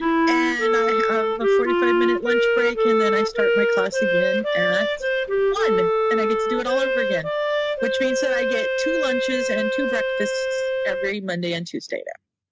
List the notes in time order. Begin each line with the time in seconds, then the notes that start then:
0.00 E4
0.58 A4
1.41 G4
1.64 F4
2.22 A#4
2.74 A4
3.34 A#4
3.91 C5
4.43 D5
4.99 C5
5.28 G4
5.56 A4
6.65 C5
7.23 D5
7.77 C5